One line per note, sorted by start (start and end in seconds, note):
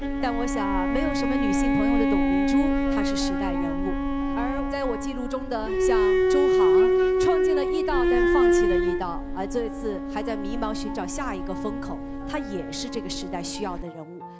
0.00 5.66 C#4
5.66 7.89 F#4
7.89 9.02 F4
9.02 13.82 C#4